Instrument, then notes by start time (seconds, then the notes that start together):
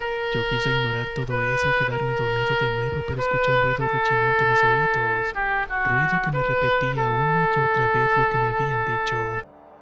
oboe
0.00 A#4
1.29 B4
1.90 A#4
3.17 B4
3.79 A4
5.34 G4
5.69 F#4
6.33 B4
6.96 A4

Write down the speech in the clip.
Yo quise ignorar todo eso y quedarme dormido de nuevo, pero escuché un ruido rechinante en mis oídos. Ruido que me repetía una y otra vez lo que me habían dicho.